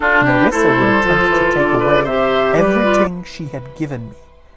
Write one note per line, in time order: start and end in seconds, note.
0.00 0.50 D4
0.00 0.52 D4
0.00 0.24 F4
0.00 0.24 A4
0.24 0.50 G4
0.24 0.51 B4
0.50 0.78 A3
0.50 1.02 E4
0.50 1.79 A4
0.50 1.54 C5
0.78 1.04 G3
1.03 1.29 F3
1.03 2.06 F4
1.29 1.54 E3
1.54 2.04 D3
1.54 2.06 D5
1.79 2.03 B4
2.03 2.55 C3
2.03 2.82 G4
2.03 2.55 C5
2.03 2.57 E5
2.55 3.07 G3
2.55 3.07 B4
2.55 3.07 D5
2.82 3.07 F4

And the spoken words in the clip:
Nyrissa would attempt to take away everything she had given me,